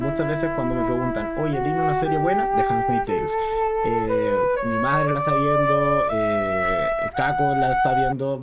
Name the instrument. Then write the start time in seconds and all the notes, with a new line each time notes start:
flute
0.00 E4
1.52 F#4
2.03 G4
3.07 A4
4.08 B4
4.56 C#5
5.07 D5
6.08 E5
7.13 F#5